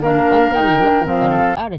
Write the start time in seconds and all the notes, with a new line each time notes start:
0.00 A#3 D4 A#4 F5
0.52 D#3 D#4 G5
0.78 D4
1.03 F3 C4 F5
1.30 A4